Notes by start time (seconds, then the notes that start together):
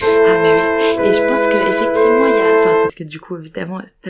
0.00 A3 E4 A4 C5
0.96 G#3 B4
1.92 A3 C5
2.41 A4